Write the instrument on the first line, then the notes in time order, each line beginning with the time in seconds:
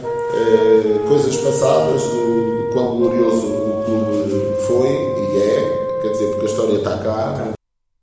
horn
0.02 A#4
0.84 G#4
1.31 A#4
2.99 C5
3.43 C#5
4.29 C5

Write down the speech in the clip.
é, coisas passadas do, do quão glorioso o clube foi e é. Quer dizer, porque a história está cá.